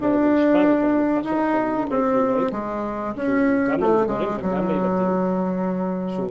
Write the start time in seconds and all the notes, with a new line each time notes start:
0.00 D4
1.23 D#4
1.89 C4
2.51 G#3
3.15 C#4
3.79 A3
4.07 G#3
4.42 F#3